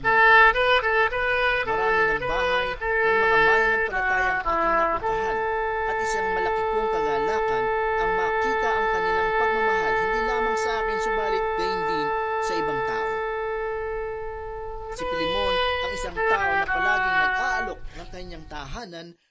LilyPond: \new Staff \with { instrumentName = "oboe" } { \time 4/4 \tempo 4 = 108 a'4 b'8 a'8 b'4 a'4 | b'4 a'2 fis'4 | e'4 a'2.~ | a'1~ |
a'1~ | a'1~ | a'2. b'4~ | b'4 a'8 g'8 fis'2 | }